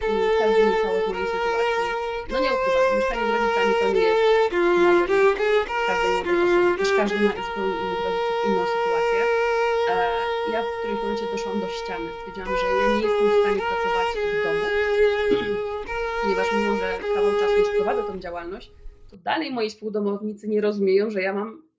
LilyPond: \new Staff \with { instrumentName = "violin" } { \time 4/4 \tempo 4 = 106 a'2 ais'2 | c''4. ais'4. a'4 | f'4 g'8 gis'8 ais'4 f'4 | g'8 gis'8 ais'2.~ |
ais'1~ | ais'2 b'4 gis'4 | ais'4 gis'2. | ais'2 gis'2 | }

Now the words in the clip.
Mm, też wynikało z mojej sytuacji. No nie ukrywam, mieszkanie z rodzicami to nie jest marzenie każdej młodej osoby. Też każdy ma zupełnie innych rodziców, inną sytuację. E, ja w którymś momencie doszłam do ściany. Stwierdziłam, że ja nie jestem w stanie pracować w domu, ponieważ mimo, że kawał czasu już prowadzę tą działalność, to dalej moi współdomownicy nie rozumieją, że ja mam